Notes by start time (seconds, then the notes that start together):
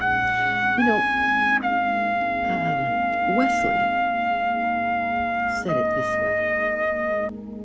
0.00 F#5
0.78 G#5
1.61 F5
5.68 D#5